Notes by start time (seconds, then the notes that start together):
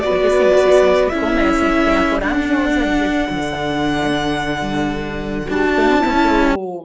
0.00 B3 F#4 B4 D5
1.09 C#4 E4 A4 E5
2.20 D4 F#5
3.29 D3
5.45 D4 F#4 A5
5.99 E4
6.05 C#4